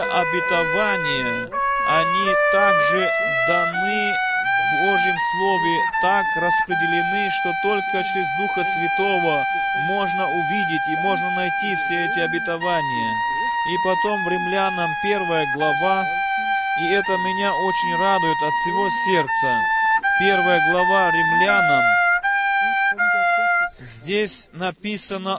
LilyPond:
\new Staff \with { instrumentName = "trumpet" } { \time 4/4 \tempo 4 = 81 b'2 cis''4 d''4 | e''4 fis''4 g''4 ais''4 | a''4 g''2.~ | g''1~ |
g''4 ais''2 gis''4~ | gis''4 g''2 ais''4~ | ais''2 a''4 g''4 | a''4 f''4 g''4 f''4 | }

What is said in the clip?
обетования, они также даны Божьем Слове так распределены, что только через Духа Святого можно увидеть и можно найти все эти обетования. И потом в Римлянам первая глава, и это меня очень радует от всего сердца. Первая глава Римлянам, Здесь написано